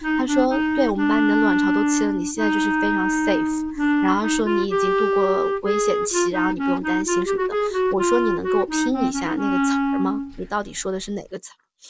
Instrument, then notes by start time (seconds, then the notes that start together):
clarinet
0.00 D#4
0.25 D4
0.47 D#4
0.94 D4
2.34 D#4
3.75 D4
4.19 D#4
4.43 F4
4.68 G4
5.61 G#4
6.10 F4
6.31 D#4
6.55 C#4
6.81 D#4
7.05 F4
7.25 G4
7.36 F#4
7.49 G#4
7.70 F#4
7.96 F4
8.41 F#4
8.67 D#4
8.90 C4
9.11 C#4
9.24 D#4
9.35 C#4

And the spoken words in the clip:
他说，对，我们把你的卵巢都切了，你现在就是非常 safe。然后说你已经度过了危险期，然后你不用担心什么的。我说你能给我拼一下那个词儿吗？你到底说的是哪个词儿？